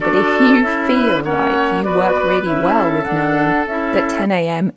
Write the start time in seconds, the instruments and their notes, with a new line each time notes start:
0.00 bassoon D4, clarinet F#4, oboe A4, flute D5
0.60 bassoon C#4, clarinet E4, flute E5
0.92 oboe B4
1.23 bassoon A#3, clarinet C#4, oboe C#5, flute F#5
1.82 bassoon B3, clarinet F#4, oboe B4, flute D5
2.42 bassoon C#4, clarinet E4, flute E5
2.75 oboe A4
3.03 bassoon D4, clarinet D4, flute F#5
3.66 bassoon C#4, clarinet E4, flute E5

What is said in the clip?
But if you feel like you work really well with knowing at 10 a.m.